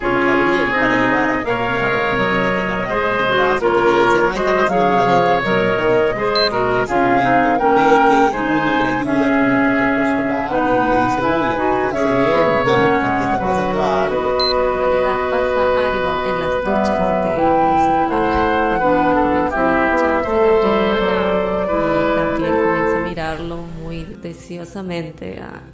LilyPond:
<<
  \new Staff \with { instrumentName = "flute" } { \time 4/4 \tempo 4 = 83 cis''4 dis''4 f''4 dis''4~ | dis''4 cis''4 dis''8 f''4 dis''8~ | dis''4. f''4 g''4 gis''8~ | gis''8 e''2 fis''4 gis''8~ |
gis''8 e''4 fis''4. e''8 dis''8~ | dis''2. e''4 | g''4 fis''2 e''4~ | e''4 d''2 c''4 | }
  \new Staff \with { instrumentName = "oboe" } { \time 4/4 gis'2 cis''2 | c''4 ais'4 c''8 cis''4.~ | cis''8 c''8 ais'8 gis'4 ais'4 c''8~ | c''8 gis'2 b'4.~ |
b'8 cis''2 b'8 ais'8 b'8~ | b'1~ | b'4 c''4 b'8 a'8 g'4 | c''2 b'4 a'4 | }
  \new Staff \with { instrumentName = "clarinet" } { \time 4/4 f'4 dis'4 ais'2 | gis'8 fis'8 f'4 fis'8 gis'4 ais'8~ | ais'8 gis'8 fis'8 f'8 dis'8 cis'4 dis'8~ | dis'8 cis'2 dis'4 e'8 |
fis'8 gis'4 cis'4 fis'4.~ | fis'2. b4 | e'2 d'4 e'4 | a'2 e'2 | }
  \new Staff \with { instrumentName = "bassoon" } { \time 4/4 cis'4 c'4 ais8 gis8 fis4 | gis4 ais4 gis8 fis8 f8 fis8 | dis8 gis4 cis'8 c'8 ais4 gis8~ | gis8 cis'2 b4 e'8 |
dis'8 cis'8 b8 ais8 gis8 fis4 b8~ | b2. g8 fis8 | e4 a4 b4 c'8 b8 | a8 g8 fis4 gis4 a4 | }
>>